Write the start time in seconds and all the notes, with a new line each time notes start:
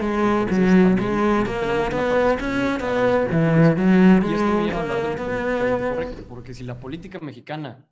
0.00 G#3
0.50 F#3
0.99 G#3
1.45 A#3
1.91 B3
2.39 C#4
2.80 B3
3.31 E3
3.76 F#3
4.21 G#3
4.73 A#3
5.17 B3